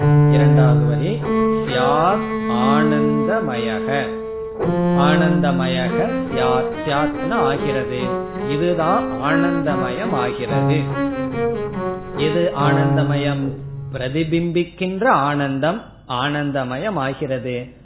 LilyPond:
\new Staff \with { instrumentName = "double bass" } { \time 4/4 \tempo 4 = 143 d2. a4 | b4 a2.~ | a2. f4~ | f2 ais8 c'8 ais4 |
dis'8 d'8 c'8 ais8 gis4 fis4 | gis4 c'4 cis'4 fis4 | gis4 cis4 cis'8 c'8 ais8 gis8 | fis4 gis4 cis2 | }